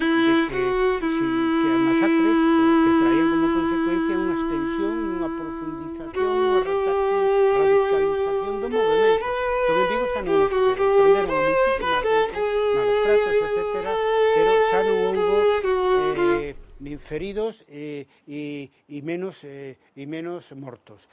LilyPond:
\new Staff \with { instrumentName = "violin" } { \time 4/4 \tempo 4 = 117 e'4 fis'4 e'2~ | e'1~ | e'1 | fis'4 g'2.~ |
g'4 a'4 b'2 | g'8 fis'8 g'4 c''4 b'8 a'8 | gis'2. a'4~ | a'4. gis'4 fis'4 f'8 | }